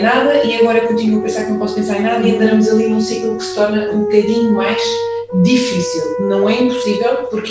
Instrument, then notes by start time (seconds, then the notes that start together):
horn
0.00 A#4
1.04 F#4
3.70 G#4
4.20 A#4
5.28 B4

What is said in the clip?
nada e agora continuo a pensar que não posso pensar em nada e entramos ali num ciclo que se torna um bocadinho mais difícil, não é impossível, porque